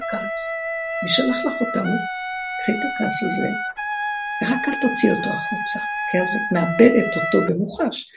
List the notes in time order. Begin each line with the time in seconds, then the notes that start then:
0.00 E5
1.84 F#5
3.76 G#5
6.54 E5